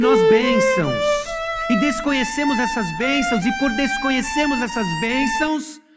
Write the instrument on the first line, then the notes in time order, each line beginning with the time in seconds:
violin
0.01 A4
0.41 C5
0.83 D5
1.25 E5
2.07 A5
3.00 F5
3.41 G5
4.23 A5
4.67 A#5
5.08 A5